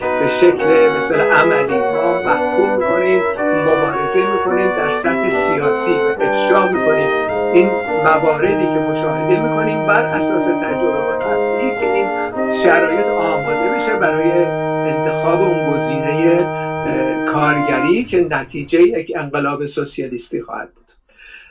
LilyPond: <<
  \new Staff \with { instrumentName = "trumpet" } { \time 4/4 \tempo 4 = 107 b'4 fis''4 e''4 fis''4~ | fis''4 e''4 d''4 cis''4 | d''4 e''4 fis''4 g''4 | dis''4 f''2 g''4~ |
g''1 | f''2 dis''4 f''4~ | f''4 g''2.~ | g''2. f''4 | }
  \new Staff \with { instrumentName = "horn" } { \time 4/4 fis'2 b'4 cis''4 | b'4. ais'8 b'4 ais'4 | b'8 a'8 g'4 a'4 b'4 | g'4 c''4 ais'2~ |
ais'2. c''4~ | c''4 ais'8 gis'8 g'4 c''4 | ais'1~ | ais'1 | }
  \new Staff \with { instrumentName = "trombone" } { \time 4/4 dis'4 cis'4 gis'4 fis'8 e'8 | d'4 e'4 fis'2~ | fis'4 e'8 d'8 c'4 d'4 | dis'2 d'4 dis'4~ |
dis'1~ | dis'4 d'4 dis'2 | d'4 dis'2.~ | dis'2. f'4 | }
  \new Staff \with { instrumentName = "tuba" } { \time 4/4 b4 ais4 gis4 ais4 | b4 cis'4 d'8 e'8 fis'4 | b4 c'8 b8 a4 g4 | c'8 ais8 gis4 ais4 dis4~ |
dis2 dis'8 d'8 c'8 ais8 | gis4 ais4 c'8 ais8 gis4 | ais4 dis2.~ | dis2 dis'4 d'4 | }
>>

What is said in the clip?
به شکل مثل عملی. ما محکوم می‌کنیم مبارزه می‌کنیم در سطح سیاسی و افشا می‌کنیم. این مواردی که مشاهده می‌کنیم بر اساس تجربه قبلی که این شرایط آماده بشه برای انتخاب اون گزینه کارگری که نتیجه یک انقلاب سوسیالیستی خواهد بود.